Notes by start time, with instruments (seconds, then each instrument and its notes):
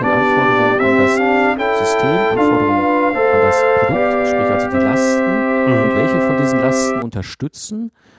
0.00 tuba B3, trombone D4, horn G4, trumpet D5
0.79 tuba C4, trombone C4, trumpet E5
1.16 trombone D4, trumpet F5
1.56 tuba C#4, trombone E4, horn A4, trumpet G5
2.35 tuba D4, trombone F4, trumpet F5
2.75 horn B4
3.13 tuba A3, trombone A4, horn C5
3.91 tuba B3, trombone G4, horn D5
4.70 tuba C4, horn C5, trumpet E5